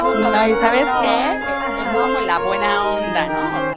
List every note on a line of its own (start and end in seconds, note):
0.00 0.47 A3
0.00 0.45 C4
0.00 0.49 C5
0.00 0.49 F5
0.45 0.94 A#3
0.45 0.91 C#4
0.45 0.72 F#5
0.52 1.20 A#4
0.73 0.92 F5
0.92 1.40 C4
0.92 1.39 D#4
0.92 1.39 D#5
1.20 1.64 G#4
1.40 1.87 C#4
1.40 1.89 C#4
1.40 2.33 F5
1.64 1.84 A#4
1.84 2.35 A3
1.84 2.31 C5
1.91 2.34 C4
2.34 2.58 A#3
2.34 2.81 F4
2.34 3.00 A#4
2.34 2.79 C#5
2.58 2.81 G#3
2.79 3.04 G3
2.79 3.51 D#4
2.79 3.26 D#5
3.00 3.27 F3
3.00 3.24 G#4
3.26 3.73 D#3
3.26 3.73 G4
3.26 3.51 A#4
3.52 3.73 C#4
3.52 3.73 C5